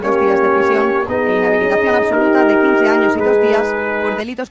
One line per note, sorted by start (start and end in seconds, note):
0.00 1.07 A#3
0.00 1.05 C#4
0.00 1.07 G4
0.00 1.07 C#5
1.07 1.60 B3
1.07 4.21 D#4
1.07 2.13 G#4
1.07 2.12 D#5
1.60 2.11 C#4
2.11 3.17 D#4
2.11 3.13 G4
2.11 3.17 A#4
3.13 4.21 G#3
3.13 4.18 G#4
3.13 4.21 B4